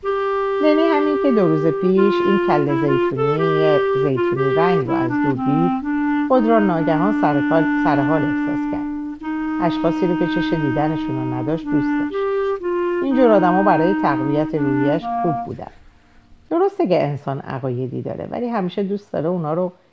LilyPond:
\new Staff \with { instrumentName = "clarinet" } { \time 4/4 \tempo 4 = 124 g'1 | f'4. e'8 f'8 a'8 g'4~ | g'8 f'8 g'4 e'8 d'8 c'4 | d'4 dis'4 d'2~ |
d'2. dis'4~ | dis'1 | d'4 g'4 f'4 dis'4~ | dis'2 d'4 ais4 | }